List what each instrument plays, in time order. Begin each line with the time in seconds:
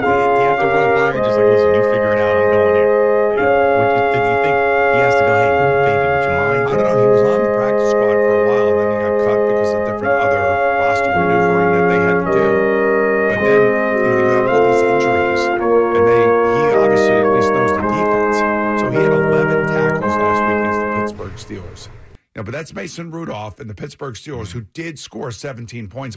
0.00 tuba C#4, trombone F4, horn G#4, trumpet F5
0.57 trombone G4, horn A#4
1.11 tuba G#3, trombone G#4, horn C5, trumpet D#5
3.36 tuba C#4, horn C#5, trumpet F5
5.58 tuba C#3
6.71 tuba G#3, horn C5, trumpet D#5
10.02 tuba C#4, horn C#5, trumpet F5
11.13 tuba F3, trombone C#4, horn G#4
12.25 tuba G3, horn A#4, trumpet D#5
13.37 tuba G#3, trombone C4, horn G#4
13.93 horn F#4
14.47 tuba A3, horn F4, trumpet F5
15.57 trombone A#3, tuba A#3, trumpet C#5
16.69 tuba G3, horn D#4, trumpet D#5
17.23 trumpet C#5
17.81 trombone G#3, tuba G#3, trumpet C5
18.90 trombone D#3, tuba G3, trumpet A#4
20.01 tuba G#3, trombone G#3, trumpet C5